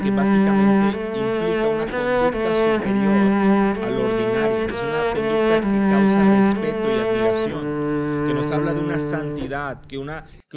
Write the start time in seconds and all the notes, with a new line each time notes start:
0.00 G3
0.92 A3
1.91 B3
2.32 A3
2.84 G3
3.75 A3
4.70 A#3
5.16 A3
5.62 G3
6.55 A3
7.51 D3